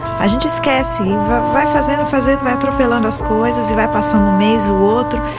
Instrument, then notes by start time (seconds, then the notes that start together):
trombone
0.00 E4
1.08 D4
2.12 C#4
3.21 D4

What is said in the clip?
a gente esquece e vai fazendo, fazendo, vai atropelando as coisas e vai passando um mês, o outro.